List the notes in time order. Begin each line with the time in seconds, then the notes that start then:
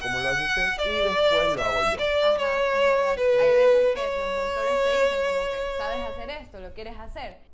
0.00 F#5
0.78 D5
1.57 E5
1.98 D5
2.38 C#5
3.16 B4
3.95 C#5